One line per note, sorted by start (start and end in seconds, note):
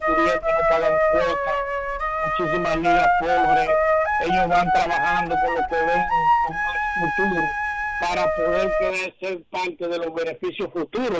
0.00 0.41 D#5
0.41 0.81 E5
0.81 1.20 D#5
1.20 1.99 C#5
1.99 2.80 D#5
2.83 3.23 F5
3.26 3.66 F#5
3.66 4.05 D#5
4.05 4.25 G#5
4.27 4.47 F#5
4.48 4.64 F5
4.64 4.84 F#5
4.86 5.27 G#5
5.28 5.47 F#5
5.47 5.56 A#5
5.56 5.66 F#5
5.69 6.08 G#5
6.08 6.49 A#5
6.50 8.10 G#5
8.10 8.90 D#5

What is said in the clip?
pudientes no pagan cuotas, muchísimas ligas pobres. Ellos van trabajando con lo que ven con más futuro para poder querer ser parte de los beneficios futuros.